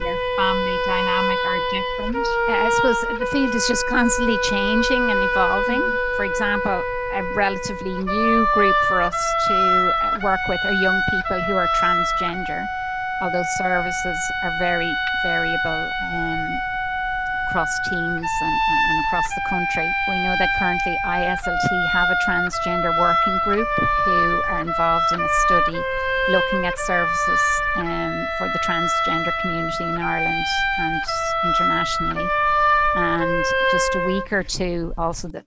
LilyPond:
\new Staff \with { instrumentName = "oboe" } { \time 4/4 \tempo 4 = 56 b'2 ais'4 b'4~ | b'2.~ b'8 d''8~ | d''8 e''4 fis''4 e''4 fis''8~ | fis''1~ |
fis''4 a''4 g''2 | f''4 e''4 d''4 e''8 d''8 | c''4 d''4 e''2 | g''4 e''4 d''4 c''4 | }